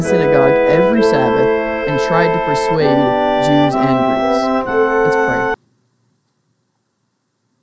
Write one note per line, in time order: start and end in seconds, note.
0.00 0.94 G#3
0.00 0.97 B3
0.00 1.85 E4
0.00 0.94 B4
0.94 2.78 A3
0.94 1.87 A3
0.94 2.79 C5
1.85 2.79 E4
1.85 2.78 A4
2.79 3.71 B3
2.79 3.72 D4
2.79 4.64 G4
2.79 3.71 D5
3.71 4.64 C4
3.71 4.18 C4
3.71 4.63 E5
4.19 4.40 B3
4.40 5.54 C4
4.65 5.54 A3
4.65 5.54 A4
4.65 5.54 F#5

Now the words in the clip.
synagogue every Sabbath and tried to persuade Jews and Greeks. Let's pray.